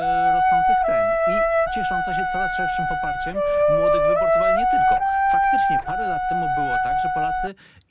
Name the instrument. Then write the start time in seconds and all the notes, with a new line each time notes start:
flute
0.00 F#5
0.83 E5
1.66 F#5
3.33 D5
4.15 E5
4.56 F#5
4.98 G5
5.83 F#5